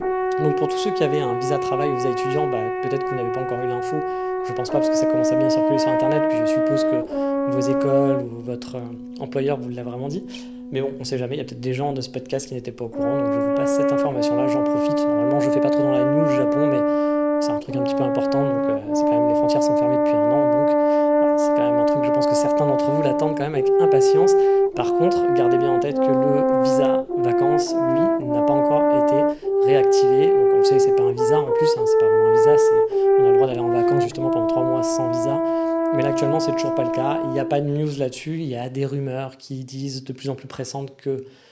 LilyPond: \new Staff \with { instrumentName = "horn" } { \time 4/4 \tempo 4 = 51 fis'1 | dis'2 cis'4 b4~ | b2. cis'4 | d'2. cis'4 |
d'1 | g'4 f'4 c'4 f'8 e'8 | d'4 g'4. a'16 ais'16 a'4 | g'8 f'8 e'2. | }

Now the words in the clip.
Donc pour tous ceux qui avaient un visa travail ou visa étudiant, bah, peut-être que vous n'avez pas encore eu l'info. Je pense pas parce que ça commence à bien circuler sur Internet. Puis je suppose que vos écoles ou votre employeur vous l'a vraiment dit. Mais bon, on ne sait jamais, il y a peut-être des gens de ce podcast qui n'étaient pas au courant, donc je vous passe cette information-là, j'en profite. Normalement, je ne fais pas trop dans la news Japon, mais c'est un truc un petit peu important, donc euh, c'est quand même, les frontières sont fermées depuis un an, donc c'est quand même un truc, je pense que certains d'entre vous l'attendent quand même avec impatience. Par contre, gardez bien en tête que le visa vacances, lui, n'a pas encore été réactivé. Donc on sait que ce n'est pas un visa en plus, hein, c'est pas vraiment un visa, c'est, on a le droit d'aller en vacances justement pendant trois mois sans visa. Mais là, actuellement, c'est toujours pas le cas. Il n'y a pas de news là-dessus. Il y a des rumeurs qui disent de plus en plus pressantes que